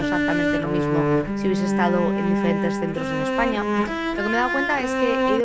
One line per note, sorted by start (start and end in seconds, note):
0.00 0.62 D4
0.63 1.25 D3
1.26 2.95 G3
2.95 3.55 C4
3.55 3.86 G#3
3.86 4.16 E4
4.16 4.78 F4
4.80 5.41 C4